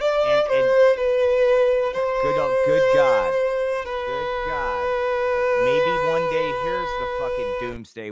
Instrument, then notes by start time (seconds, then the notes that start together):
violin
0.00 D5
0.48 C5
0.96 B4
1.93 C5
3.85 B4